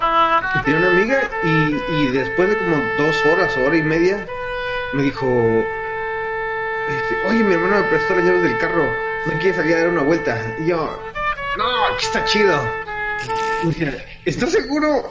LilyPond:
\new Staff \with { instrumentName = "oboe" } { \time 4/4 \tempo 4 = 140 e'4 fis'8 a'4 gis'8 a'4 | b'4 a'2.~ | a'2 b'2 | a'1~ |
a'1~ | a'1~ | a'2 d''8 cis''8 b'4 | a'2 gis'4 a'4 | }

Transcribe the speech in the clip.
Tenía una amiga y, y después de como dos horas hora y media, me dijo, este, oye, mi hermano me prestó las llaves del carro, ¿no quieres salir a dar una vuelta? Y yo, no, aquí está chido. ¿Estás seguro?